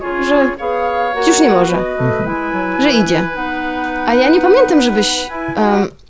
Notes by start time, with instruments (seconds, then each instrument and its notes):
0.00 bassoon C#3, clarinet F4, oboe G#4, flute C#5
0.57 bassoon B3, clarinet G#4, oboe C#5, flute F5
1.13 bassoon A#3, clarinet F#4, flute F#5
1.66 bassoon B3, oboe B4, flute D#5
1.97 bassoon A3
2.23 bassoon G#3, clarinet E4, flute G#5
2.52 bassoon F#3
2.79 bassoon E3
3.32 bassoon B3, clarinet D#4, flute F#5
5.28 bassoon E4, clarinet E4, flute G#5
5.54 bassoon D#4, clarinet F#4, flute F#5